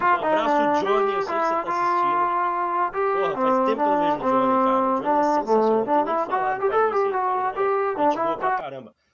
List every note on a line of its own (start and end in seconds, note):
0.00 0.19 F4
0.23 0.43 D#4
0.44 0.84 D4
0.84 1.26 G4
1.27 1.66 E4
1.66 2.92 F4
2.93 3.35 G4
3.35 3.76 C4
3.76 4.18 D4
4.22 5.03 C4
5.03 5.45 D4
5.45 5.86 A3
5.86 6.06 D4
6.06 6.27 E4
6.30 6.60 F#4
6.60 6.70 G4
6.71 6.92 A4
6.92 7.13 G4
7.13 7.54 F#4
7.56 7.97 G4
7.97 8.15 D4
8.15 8.36 E4
8.41 8.61 F#4